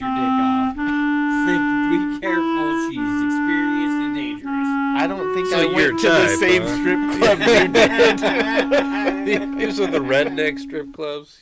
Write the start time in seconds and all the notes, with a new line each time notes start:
0.00 C4
0.75 D4
2.21 E4
2.92 D4
4.41 C#4
5.14 F#4
5.86 E4
6.61 D4
7.33 C#4